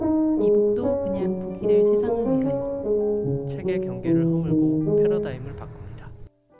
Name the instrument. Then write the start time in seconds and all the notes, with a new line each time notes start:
tuba
0.00 D#4
0.37 G#3
0.82 C#4
1.19 F#3
1.63 G#3
2.07 A#3
2.25 C4
2.43 C#4
2.83 G#3
3.23 C#3
3.63 F#3
4.04 E3
4.47 D#3
4.85 G#3